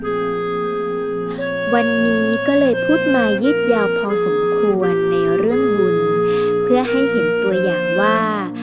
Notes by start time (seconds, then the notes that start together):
0.02 G#4
1.38 C#5
2.72 C5
3.42 A#4
4.07 G#4
4.79 G4
5.47 G#4
6.84 A#4
7.51 C5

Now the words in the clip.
วันนี้ก็เลยพูดมายืดยาวพอสมควรในเรื่องบุญเพื่อให้เห็นตัวอย่างว่า